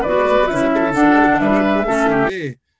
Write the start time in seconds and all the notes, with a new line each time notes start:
0.00 B3 F#4 B4 D5
0.46 C#4 E4 E5
0.74 A4
0.93 D4 F#5
1.39 G3 B4 E5
1.85 A3 C#4 A4
2.10 G4